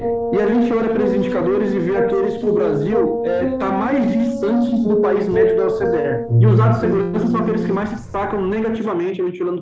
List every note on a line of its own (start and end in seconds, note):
0.00 0.96 A#3
0.96 1.93 B3
1.94 2.41 A#3
2.41 2.90 G#3
2.91 3.39 A#3
3.40 3.87 C4
3.87 4.83 C#4
4.83 5.31 G#3
5.32 5.80 A3
5.81 6.29 A#3
6.29 6.77 A#2
6.80 7.77 F3